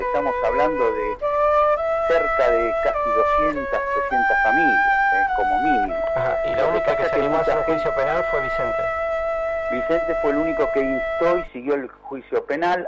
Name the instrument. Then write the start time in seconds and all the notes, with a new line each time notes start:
flute
0.00 B4
1.20 D5
1.76 E5
2.93 D5
3.54 C#5
4.10 G5
5.27 F#5
5.87 E5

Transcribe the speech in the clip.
Estamos hablando de cerca de casi 200, 300 familias, ¿eh? como mínimo. Ajá, y la que única que pasa se animó a mucha hacer un gente- juicio penal fue Vicente. Vicente fue el único que instó y siguió el juicio penal.